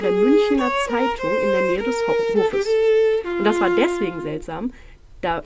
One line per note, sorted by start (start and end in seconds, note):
0.00 0.58 G#4
0.58 0.87 C#5
0.87 1.17 A#4
1.18 1.77 C5
1.79 2.36 A#4
2.36 2.51 A4
2.52 2.64 G4
2.64 3.23 A4
3.23 4.42 F4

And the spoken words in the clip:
der Münchner Zeitung in der Nähe des Hofes. Und das war deswegen seltsam, da